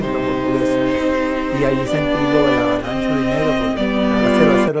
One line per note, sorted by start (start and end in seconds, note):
0.00 0.95 C3
0.00 1.89 D#4
0.00 4.21 G4
0.00 1.86 C5
0.97 1.88 C4
1.86 2.81 B3
1.86 2.82 D4
1.86 2.79 D5
2.81 3.74 C4
2.81 3.77 C4
2.81 3.76 D#5
3.76 4.69 G3
3.76 4.69 B3
3.76 4.69 D5
4.21 4.68 F4